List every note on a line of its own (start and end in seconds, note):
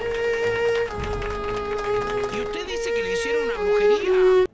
0.00 0.88 A#4
0.88 2.67 G#4
2.69 3.56 A#4
3.56 4.01 G#4
4.03 4.46 F#4